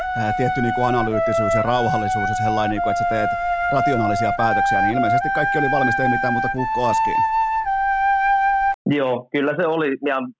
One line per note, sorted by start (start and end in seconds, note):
0.00 1.09 F#5
1.10 1.64 E5
1.64 2.73 F#5
2.75 4.37 F5
4.37 4.92 G5
4.92 5.20 F5
5.20 6.56 G5
6.56 7.64 A5
7.64 8.73 G5